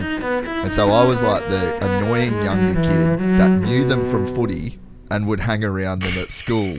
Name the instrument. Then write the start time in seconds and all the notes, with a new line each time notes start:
cello
0.00 D#4
0.21 B3
0.45 E4
0.67 D#4
0.90 C#4
1.13 B3
1.36 A#3
1.82 B3
2.03 A#3
2.28 G#3
2.51 F#3
2.74 E3
3.17 F#3
3.66 B2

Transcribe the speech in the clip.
Mm. And so I was like the annoying younger kid that knew them from footy and would hang around them at school.